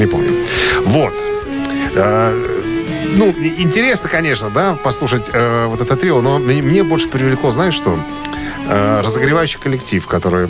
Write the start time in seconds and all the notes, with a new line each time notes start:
0.00 F4
0.48 F#4
0.99 G#4
1.45 C#4
1.89 F#4
2.62 E4
2.85 D#4
3.34 E4
3.56 F#4
3.80 G#4
5.72 F#4
6.62 E4
7.12 D4
8.55 C#4
8.99 A3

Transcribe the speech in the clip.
не помню. Вот. Э, Ну, интересно, конечно, да, послушать э, вот это трио, но мне, мне больше привлекло, знаешь что? Э, разогревающий коллектив, который